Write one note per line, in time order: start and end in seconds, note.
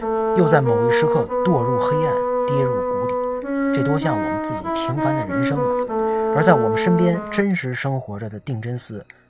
0.00 0.62 A3
0.63 1.25 A#3
1.28 3.42 B3
3.42 4.00 C#4
4.00 4.62 D#4
4.63 4.94 E4
4.95 5.26 D#4
5.27 5.54 C#4
5.54 5.85 B3
5.88 7.11 A3
7.11 7.42 G#3